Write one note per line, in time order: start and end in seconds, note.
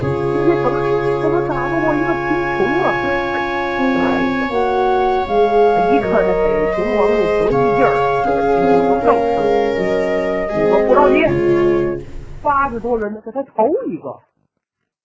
0.00 3.01 C#3
0.00 4.50 F4
0.00 1.50 G#4
0.00 1.50 C#5
1.50 6.73 C#5
1.50 4.50 G#5
3.03 3.77 C#4
3.77 4.50 C4
4.50 5.25 A#3
4.50 5.26 F#4
4.50 5.25 F#5
5.26 6.02 G#3
5.26 6.00 G#4
5.26 6.00 F5
6.00 6.76 F#3
6.00 6.75 A#4
6.00 7.50 D#5
6.73 7.50 G#3
6.73 8.25 G#4
6.73 7.48 C5
7.50 8.24 C#3
7.50 8.24 C#5
7.50 9.74 F5
8.24 8.61 C#4
8.24 10.50 C#4
8.24 8.99 G#4
8.61 8.99 C4
9.01 9.37 A#3
9.01 10.49 A#4
9.37 9.75 G#3
9.74 10.49 F#3
9.74 11.24 D#5
10.49 11.24 G#3
10.49 11.24 C4
10.49 10.86 G#4
10.87 11.24 F#4
11.24 12.02 C#3
11.24 11.99 G#3
11.24 12.01 F4
11.24 11.99 C#5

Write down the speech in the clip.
今天怎么怎么打不过一个秦琼啊？哎呦！他一看这北平王那得意劲儿，哎呀，心中就更生气了。心说不着急，八十多人呢，这才头一个。